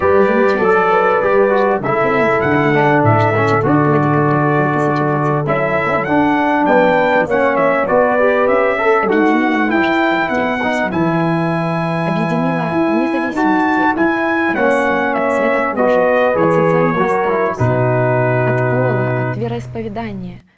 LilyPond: <<
  \new Staff \with { instrumentName = "trumpet" } { \time 4/4 \tempo 4 = 99 d''2. e''4 | fis''4 e''4 d''2~ | d''4 e''4 fis''4 g''4 | fis''8 e''8 d''4 e''4 fis''4 |
g''4 fis''4 gis''2~ | gis''2 a''4 gis''4 | fis''4 e''4 dis''4 cis''4~ | cis''4 b'2. | }
  \new Staff \with { instrumentName = "horn" } { \time 4/4 b'4 a'8 b'4. a'4~ | a'1~ | a'2. b'4 | cis''4 b'4. a'4 b'8~ |
b'1~ | b'1 | cis''2 b'2 | ais'4 fis'2. | }
  \new Staff \with { instrumentName = "trombone" } { \time 4/4 g'4 a'4 g'8 fis'8 e'4~ | e'8 d'4 cis'8 fis'2~ | fis'4 e'4 d'2 | cis'4 fis'8 g'4 a'8 fis'4 |
e'4. dis'8 e'2~ | e'2 fis'4 e'4 | cis'2 fis'4 gis'4 | fis'8 e'8 dis'2. | }
  \new Staff \with { instrumentName = "tuba" } { \time 4/4 g4 fis4 g4 cis4 | d4 a,4 d2~ | d4 cis'4 d'4 b4 | ais4 b4 cis'4 dis'4 |
e'4 b4 e2~ | e4 e'4 dis'4 e'4 | ais2 b4 e4 | fis4 b,2. | }
>>